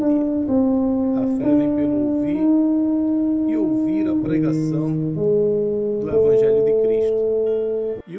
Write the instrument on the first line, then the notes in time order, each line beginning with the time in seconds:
tuba
0.00 D4
0.47 C4
1.42 D4
2.34 D#4
4.23 D#3
5.15 G#3
6.09 A3